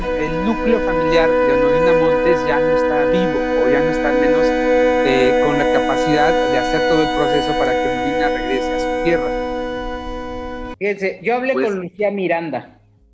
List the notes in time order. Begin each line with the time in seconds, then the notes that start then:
0.00 B3 D#4 B4
3.12 F#5